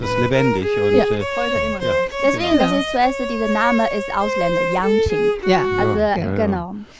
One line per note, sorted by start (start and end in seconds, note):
0.02 0.31 B4
0.31 0.61 A#4
0.62 1.19 G#4
1.19 1.79 C#5
1.79 2.09 C5
2.11 2.39 C#5
2.39 2.99 D#5
3.01 4.19 C#5
4.19 4.79 C5
4.82 5.09 A4
5.09 5.39 G#4
5.42 5.99 F#4